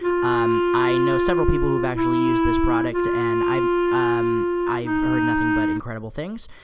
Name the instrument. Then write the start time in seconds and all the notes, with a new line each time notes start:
clarinet
0.00 F4
1.94 E4
2.91 F4
4.83 D#4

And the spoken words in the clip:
Um, I know several people who've actually used this product, and I um, I've heard nothing but incredible things.